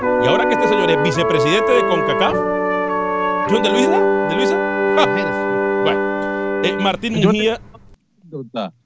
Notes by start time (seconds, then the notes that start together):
0.00 B3 D4 F#4 B4
0.57 G#4
1.12 A3 E4 A4 C#5
1.70 G3
2.30 F#3 D4 D5
2.88 C#5
3.45 G3 G4 B4